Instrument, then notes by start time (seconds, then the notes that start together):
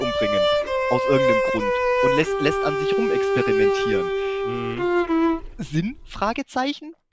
violin
0.00 D5
0.66 C5
1.58 B4
2.24 G4
4.77 F4
5.08 E4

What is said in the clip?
umbringen. Aus irgendeinem Grund. Und lässt, lässt an sich rumexperimentieren. Mhm. Sinn? Fragezeichen?